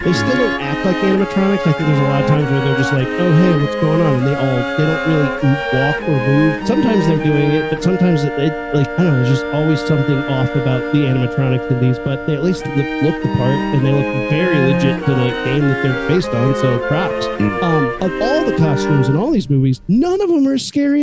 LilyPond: <<
  \new Staff \with { instrumentName = "oboe" } { \time 4/4 \tempo 4 = 100 cis''4 dis''4 f''2 | fis''4 dis''2 f''4~ | f''4 g''4 gis''4 ais''4 | g''4 f''2.~ |
f''1~ | f''4 g''4 ais''4 gis''4~ | gis''4 fis''4 f''4 dis''4 | f''8 dis''8 d''4 c''4 ais'4 | }
  \new Staff \with { instrumentName = "horn" } { \time 4/4 gis'1 | ais'4 gis'4 c''4 cis''4~ | cis''2 c''4 ais'4~ | ais'1~ |
ais'1~ | ais'2. c''4~ | c''4 ais'4 gis'8 ais'8 c''4~ | c''4 ais'4 g'2 | }
  \new Staff \with { instrumentName = "cello" } { \time 4/4 f'4 dis'4 cis'4 c'4 | cis'4 dis'4 gis'2~ | gis'4 ais'4 dis'2~ | dis'4 d'2.~ |
d'1~ | d'4 dis'2. | f'8 dis'8 cis'8 dis'8 f'8 g'8 gis'8 fis'8 | f'2 dis'4 d'4 | }
  \new Staff \with { instrumentName = "cello" } { \time 4/4 cis'4 c'4 cis'4 gis4 | ais4 c'4 gis4 cis'4 | c'4 ais4 gis4 g4 | dis4 ais2.~ |
ais1~ | ais4 dis'4 g4 gis4 | f4 ais8 c'8 cis'4 gis4 | a4 ais4 c'4 g4 | }
>>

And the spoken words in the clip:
They still Mm-hmm. don't act like animatronics. I think there's a lot of times where they're just like, "Oh, hey, what's going on?" and they all they don't really walk or move. Sometimes they're doing it, but sometimes it, it like I don't know, there's just always something off about the animatronics in these, but they at least look, the part and they look very legit to the game that they're based on, so props. Mm. Um of all the costumes in all these movies, none of them are as scary